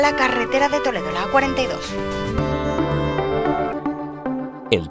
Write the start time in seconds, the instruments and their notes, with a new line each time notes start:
0.00 bassoon D4, clarinet F#4, oboe A4, flute D5
0.23 bassoon C#4
0.46 bassoon B3, oboe B4
0.72 clarinet G4
0.93 bassoon F#3, clarinet A4, oboe C5
1.36 bassoon F3
1.87 bassoon G3, clarinet G4, oboe B4
2.32 bassoon C4, oboe C5, flute E5
2.80 bassoon B3
3.27 bassoon A3, clarinet A4, flute F5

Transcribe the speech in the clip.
la carretera de Toledo, la A42. El